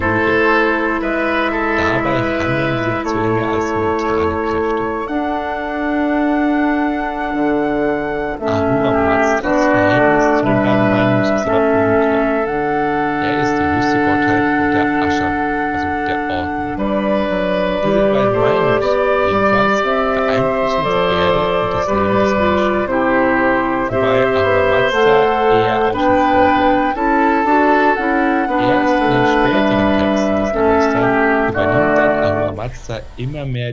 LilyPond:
<<
  \new Staff \with { instrumentName = "flute" } { \time 4/4 \tempo 4 = 59 c''4 e''2 cis''4~ | cis''4 fis''2.~ | fis''16 e''4 d''4 e''4.~ e''16~ | e''16 fis''2.~ fis''8.~ |
fis''8 d''2. e''8~ | e''8 d''2 c''4 e''8~ | e''8 fis''4 g''4 a''4 fis''8~ | fis''4 e''2 d''4 | }
  \new Staff \with { instrumentName = "oboe" } { \time 4/4 a'4 b'8 a'8 b'4 a'4~ | a'1~ | a'8. g'8 fis'4 b'4 a'8.~ | a'1~ |
a'8 b'4. c''8 d''4. | c''4. b'4 g'4 c''8~ | c''4. b'4 a'4. | b'2 a'8 g'8 fis'4 | }
  \new Staff \with { instrumentName = "clarinet" } { \time 4/4 e'1~ | e'4 d'2.~ | d'16 cis'4 d'2 cis'8.~ | cis'16 d'2.~ d'8.~ |
d'4. g'2~ g'8~ | g'8 a'4 g'8 f'8 e'4 g'8~ | g'8 a'4 d'4 e'8 fis'8 e'8 | d'2 cis'4 a4 | }
  \new Staff \with { instrumentName = "bassoon" } { \time 4/4 a4 gis2 a4~ | a4 d'2~ d'16 d8.~ | d16 a4 b8 a8 g4 a8.~ | a16 d2.~ d8.~ |
d8 g8 fis8 g8 a8 b8 g8 c'8~ | c'8 f4 g4 c4 c'8 | b8 a4 b4 cis'8 d'8 cis'8 | b8 a8 g4 a4 d4 | }
>>